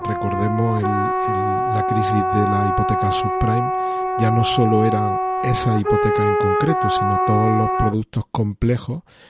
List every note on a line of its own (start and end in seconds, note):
0.00 0.82 F4
0.82 5.82 F#4
5.84 6.67 G#4
6.67 7.92 F#4